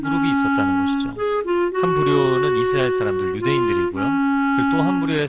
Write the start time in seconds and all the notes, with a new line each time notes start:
0.00 C#4
1.15 G#4
1.44 F4
1.71 F#4
3.38 F4
3.92 C#4